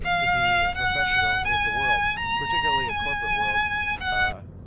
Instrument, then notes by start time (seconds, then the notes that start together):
violin
0.04 F5
0.74 F#5
1.45 G#5
2.16 A#5
2.88 G#5
4.00 F#5